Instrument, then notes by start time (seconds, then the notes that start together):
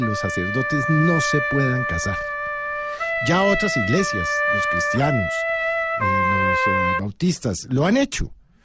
trumpet
0.00 D5
2.99 E5
3.98 D5
5.00 E5
6.00 C5